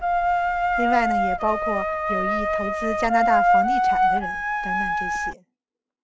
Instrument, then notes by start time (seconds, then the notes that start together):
flute
0.00 F5
1.38 D#5
3.08 F5
3.62 F#5
4.20 G#5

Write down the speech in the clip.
另外呢，也包括有意投资加拿大房地产的人等等这些。